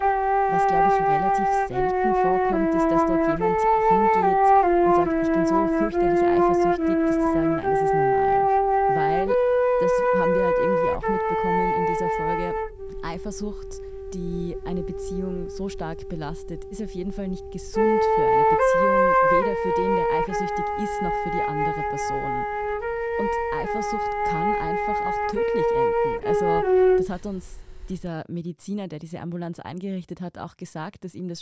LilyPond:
\new Staff \with { instrumentName = "flute" } { \time 4/4 \tempo 4 = 71 g'2 fis'4 e'4 | a'4 g'8 f'8 e'4 f'4 | e'4 g'2 b'4~ | b'4 a'2 g'4~ |
g'1~ | g'4 a'4 c''4 ais'4 | gis'2. ais'4 | gis'2 ais'4 gis'8 fis'8 | }